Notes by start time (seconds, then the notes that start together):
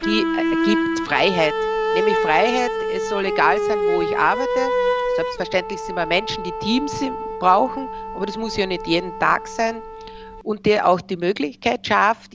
0.01 E4
1.08 A4
3.24 G#4
4.29 B4
5.36 A4